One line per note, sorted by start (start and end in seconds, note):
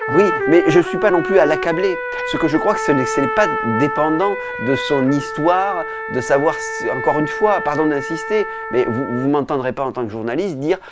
0.00 0.40 A4
0.40 0.82 G4
0.84 1.69 F#4
1.70 2.52 B4
2.52 4.20 A4
4.20 5.04 B4
5.07 9.29 A4